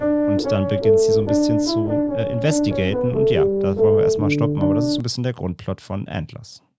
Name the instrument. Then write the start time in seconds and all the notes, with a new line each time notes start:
tuba
0.00 D4
0.43 C#4
0.81 A3
1.26 D4
1.66 E4
1.88 D4
2.08 C#4
2.48 D4
2.70 C#4
2.92 B3
3.14 A3
3.33 G3
3.77 A3
4.17 D3
4.58 D4